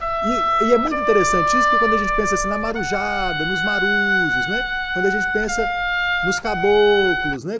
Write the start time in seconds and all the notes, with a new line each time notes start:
0.00 E5
0.90 D5
2.74 F#5
5.47 F5
6.44 F#5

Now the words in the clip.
E, e, é muito interessante isso, porque quando a gente pensa assim na marujada, nos marujos, né? quando a gente pensa nos caboclos, né?